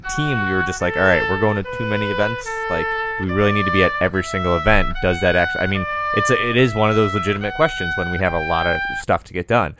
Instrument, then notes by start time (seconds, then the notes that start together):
oboe
0.03 F#4
0.79 A4
1.64 B4
2.44 A4
3.28 D5
4.13 E5
4.94 F#5
5.74 D5
6.57 E5
7.40 F#5
8.24 G5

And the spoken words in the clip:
team, we were just like, all right, we're going to too many events, like. Do we really need to be at every single event? Does that actually? I mean, it's a, it is one of those legitimate questions when we have a lot of stuff to get done.